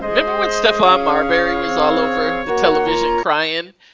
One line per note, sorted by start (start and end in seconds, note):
0.00 0.81 G#3
0.00 2.45 G#4
0.00 0.81 C5
0.00 0.82 D#5
0.82 1.65 C#4
0.82 3.23 C#5
0.82 2.44 F5
1.65 2.45 C4
2.45 3.23 A#3
2.45 2.84 F#4
2.45 2.86 F#5
2.84 3.23 F4
2.84 3.23 A#5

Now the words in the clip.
Remember when Stephon Marbury was all over the television crying